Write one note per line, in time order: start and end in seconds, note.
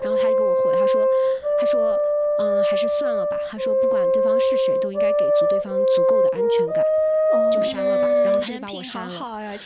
0.00 1.41 C5
1.42 3.54 D5
3.56 4.93 C5
4.93 5.64 D5
5.67 6.35 C5
6.35 6.67 A#4
6.67 7.73 D#5
7.75 8.45 D5